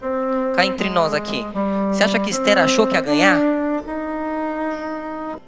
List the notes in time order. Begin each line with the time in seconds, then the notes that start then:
0.01 C4
0.77 G#3
1.53 G3
2.30 C4
3.05 D4
3.86 D#4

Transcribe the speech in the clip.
Cá entre nós aqui. Você acha que Esther achou que ia ganhar?